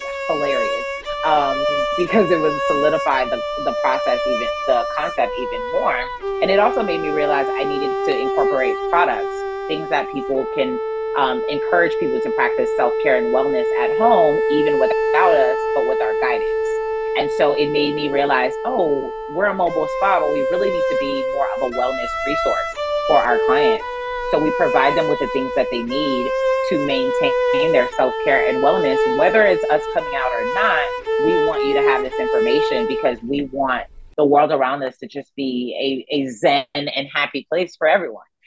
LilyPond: \new Staff \with { instrumentName = "violin" } { \time 4/4 \tempo 4 = 58 cis''4 d''4 cis''4 d''4~ | d''4 b'4 g'2~ | g'2 a'2~ | a'1~ |
a'2. c''4~ | c''4 e''4 d''8 a'8 b'4~ | b'4 c''4 b'4 a'4~ | a'4 b'4 a'8 gis'8 a'4 | }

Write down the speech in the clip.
hilarious um, because it was solidified the, the process even the concept even more. And it also made me realize i needed to incorporate products things that people can um, encourage people to practice self-care and wellness at home even without us but with our guidance and so it made me realize oh we're a mobile spa but we really need to be more of a wellness resource for our clients so we provide them with the things that they need to maintain their self care and wellness, whether it's us coming out or not. We want you to have this information because we want the world around us to just be a, a zen and happy place for everyone.